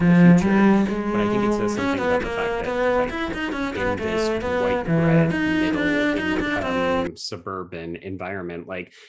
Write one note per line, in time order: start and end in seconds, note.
0.00 0.41 F3
0.41 0.85 G3
0.88 1.77 G#3
1.77 1.98 C#4
1.98 2.20 B3
2.23 2.65 A#3
2.65 3.09 B3
3.10 3.32 E4
3.33 3.52 D#4
3.52 3.74 C#4
3.76 3.98 B3
3.98 4.41 A3
4.41 4.85 B3
4.87 5.30 E3
5.30 5.74 D#4
5.74 6.17 D4
6.17 6.39 D#4
6.40 6.62 D4
6.62 7.06 C4